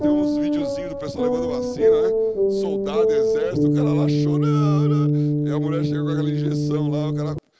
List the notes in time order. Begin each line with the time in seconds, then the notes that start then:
0.00 D4
0.57 C#4
1.17 B3
1.79 A3
2.35 G3
2.92 A3
3.53 D3